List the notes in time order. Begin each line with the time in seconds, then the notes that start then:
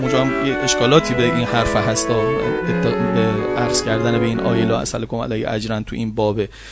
0.00 C#4 E4 A4 E5
0.27 G4
0.47 D4 F#4 F#5
0.94 G#3 B3 B4 E5
1.21 E3
1.44 G#3 E4 D5
1.94 A3 C#5
2.16 A4
2.40 D#3 F#4 B4
2.62 F3 G#4
2.69 C#4
2.88 F#3 A4
3.15 F#4
3.36 B2 D4 G#4
3.81 C#3 C#4 F4
4.09 B3
4.31 F#3 A3 C#4 F#4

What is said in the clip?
اونجا هم یه اشکالاتی به این حرف هستا به عکس کردن به این آیه لا اسالکم علیه اجرا تو این بابه